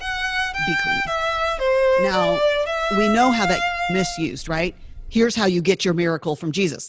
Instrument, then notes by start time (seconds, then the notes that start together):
violin
0.00 F#5
0.53 G5
1.07 E5
1.58 C5
2.13 D5
2.66 E5
3.19 F5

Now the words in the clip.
be clean. Now, we know how that misused, right? Here's how you get your miracle from Jesus.